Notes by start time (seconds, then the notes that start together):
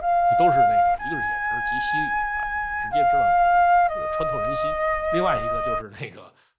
0.00 F5
0.98 G#5
2.91 F5
3.88 D#5